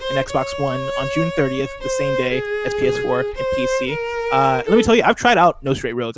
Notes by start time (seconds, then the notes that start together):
0.00 C5
0.27 C#5
1.80 C5
2.30 G#4
3.35 C5
3.87 A#4
4.65 A4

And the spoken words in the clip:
and Xbox One on June 30th, the same day as PS4 and PC. Uh, let me tell you, I've tried out No Straight Roads.